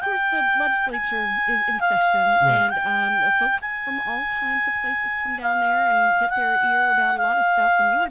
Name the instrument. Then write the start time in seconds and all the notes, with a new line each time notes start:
clarinet
0.00 G5
0.91 G#5
1.80 F5
2.69 G5
3.61 G#5
5.41 F5
6.29 F#5
7.17 F5